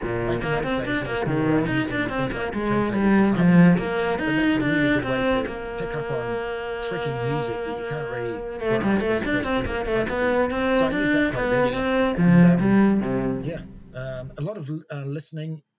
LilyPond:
\new Staff \with { instrumentName = "cello" } { \time 4/4 \tempo 4 = 143 ais,4 ais8 c'8 d'8 ais8 dis4 | dis'8 d'8 c'8 ais8 gis4 g4 | f4 ais4 dis'4 d'4 | c'4 ais2.~ |
ais1~ | ais8 a8 g8 a8 d'8 c'8 ais8 a8 | b4 c'4 d'4 b4 | c'4 f4 g4 c4 | }